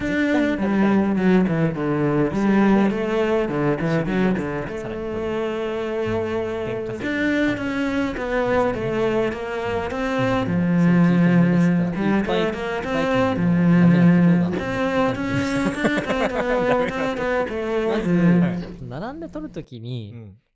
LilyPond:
\new Staff \with { instrumentName = "cello" } { \time 4/4 \tempo 4 = 103 d'4 g4 fis8 e8 d4 | g4 a4 d8 e8 fis8 d8 | a1 | d'4 cis'4 b4 a4 |
ais4 c'4 f2~ | f8 g8 a8 ais8 c'4 f4~ | f4 c'4 cis'4 d'8 c'8 | b4 c'8 b8 a4 f4 | }